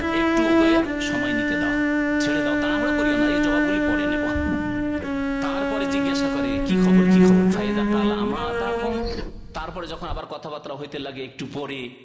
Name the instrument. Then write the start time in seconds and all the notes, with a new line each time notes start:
cello
0.00 E4
0.84 D4
5.03 C#4
6.68 F#3
7.52 G#3
8.34 A#3